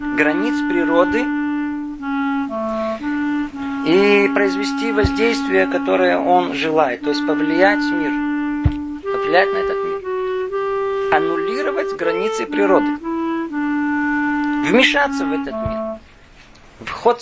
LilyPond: \new Staff \with { instrumentName = "clarinet" } { \time 4/4 \tempo 4 = 120 d'1 | cis'4 a4 d'4 cis'4~ | cis'1~ | cis'2 d'2~ |
d'2 g'2 | fis'4 g'2. | a'4 d'4 e'4 d'4~ | d'2 cis'4 a4 | }